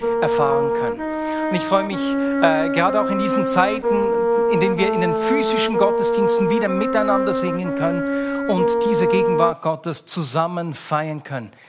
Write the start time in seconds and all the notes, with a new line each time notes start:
0.00 A#3
0.96 D#4
1.90 C#4
2.85 C4
3.82 A#3
4.76 A3
5.71 A#3
6.65 C4
7.62 C#4
8.56 A#3